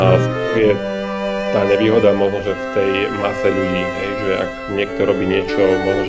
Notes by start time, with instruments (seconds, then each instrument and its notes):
0.00 bassoon C4, cello D#4, violin G4 D#5
0.31 cello F4, violin A4
0.61 bassoon G3, cello G4, violin B4 D5
2.43 bassoon C4, violin C5 E5
4.84 bassoon C#4, violin A4
5.46 bassoon D4, cello F#4, violin F#5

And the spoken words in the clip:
A skôr je tá nevýhoda možno, že v tej mase ľudí, hej, že ak niekto robí niečo, možno,